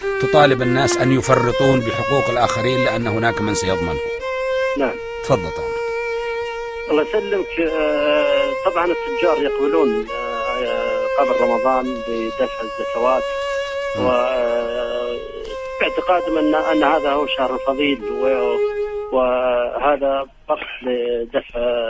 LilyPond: \new Staff \with { instrumentName = "violin" } { \time 4/4 \tempo 4 = 100 g'4 f'4 ais'8 c''8 cis''4 | c''4 ais'2 c''4 | ais'1~ | ais'8. c''2 ais'4 gis'16~ |
gis'8. cis''4 c''2 cis''16~ | cis''1~ | cis''4.~ cis''16 c''2~ c''16~ | c''2 gis'2 | }